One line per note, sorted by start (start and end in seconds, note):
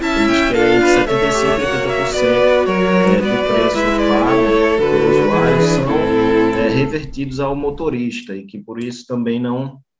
0.00 0.54 C#4
0.00 0.53 E4
0.00 0.53 E5
0.00 0.27 A5
0.27 0.53 G5
0.53 1.08 D4
0.53 1.06 F4
0.53 0.79 A4
0.53 1.06 F5
0.81 1.06 B4
1.06 1.60 A3
1.06 1.32 A4
1.06 2.12 C#5
1.06 1.59 E5
1.32 1.59 G4
1.60 2.13 A#3
1.60 3.73 F#4
1.60 1.87 F#5
1.88 2.12 E5
2.12 2.66 B3
2.12 2.66 B4
2.12 2.65 D5
2.65 3.18 F#3
2.65 3.19 A#4
2.65 3.18 C#5
3.18 3.45 B3
3.18 4.25 B4
3.18 3.74 D5
3.46 3.73 A3
3.73 4.25 G#3
3.73 4.78 E4
3.73 3.98 E5
3.98 4.24 D5
4.25 4.78 A3
4.25 5.30 A4
4.25 4.79 C#5
4.78 5.30 D3
4.78 5.31 F#4
4.78 5.85 B4
5.30 5.83 E3
5.30 5.58 E4
5.30 5.83 G#4
5.59 5.84 D4
5.84 6.91 A2
5.84 6.90 C4
5.84 6.93 E4
5.84 6.92 A4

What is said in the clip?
Ele diz que é entre 75% e 80% é, do preço pago pelo usuário são é, revertidos ao motorista e que por isso também não